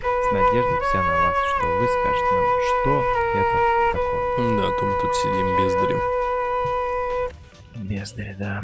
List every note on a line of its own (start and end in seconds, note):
0.02 0.80 B4
0.80 1.59 C#5
1.59 3.14 B4
3.14 3.93 A#4
3.93 7.29 B4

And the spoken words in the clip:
с надеждой вся на вас, что вы скажете нам, что это такое. Да, то мы тут сидим бездари. Бездари, да.